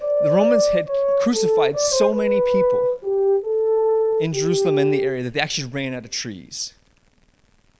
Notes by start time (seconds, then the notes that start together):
0.00 D5
0.86 C#5
1.32 A4
1.73 D5
1.91 C5
2.12 B4
3.02 G4
3.42 A4
4.32 G4